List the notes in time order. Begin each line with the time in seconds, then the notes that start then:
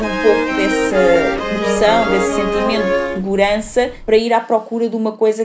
0.00 G#3 D#4 C5 G#5
0.24 A#3
0.46 C4 G5
0.70 A#4
0.91 C#4 F4 G#4 F5
1.13 G4 A#4
1.37 G#3 G#4 C5 D#5
1.61 G3 A#4
1.80 F3 C#4 G#4 F5
2.05 D#3
2.29 G#3 D#5
2.52 C4
2.74 C#3 F4 C#5